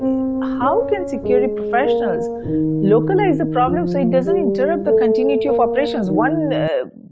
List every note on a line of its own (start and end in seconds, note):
0.00 0.61 C4
0.61 1.22 C#4
1.23 1.82 G#3
1.82 2.43 A#3
2.44 3.66 D#3
3.66 4.24 F3
4.24 4.85 G3
4.85 5.46 A3
5.46 6.05 A#3
6.05 6.66 D#3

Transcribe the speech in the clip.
how can security professionals localize the problem so it doesn't interrupt the continuity of operations? One uh,